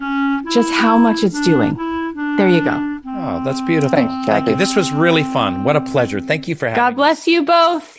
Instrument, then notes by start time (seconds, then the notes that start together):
clarinet
0.00 C#4
0.43 E4
1.30 D4
1.74 E4
2.13 D4
3.03 C4